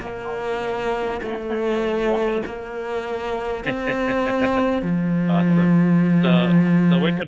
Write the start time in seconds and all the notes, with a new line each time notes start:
0.00 A#3
1.22 A3
2.45 A#3
3.64 C4
4.82 F3